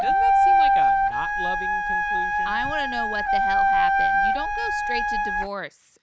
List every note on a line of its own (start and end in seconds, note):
0.00 1.09 G5
1.09 3.26 G#5
3.26 4.34 G5
4.34 5.43 G#5